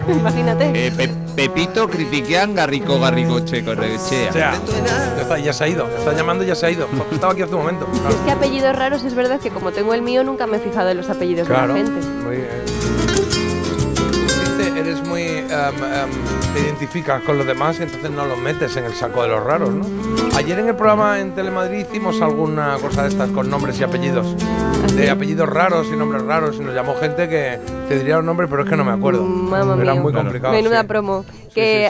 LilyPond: \new Staff \with { instrumentName = "double bass" } { \time 4/4 \tempo 4 = 63 e4. fis8 gis4 e4 | fis4 b,4 ais4 gis4 | fis2 gis4 ais8 c'8 | cis'4 gis2 cis'4 |
c'8 d'8 dis'4 e'4 f'4 | b8 g8 a8 b8 c'8 b8 a4 | g4 f4 g4 a4 | b4 c'4 g4 c4 | }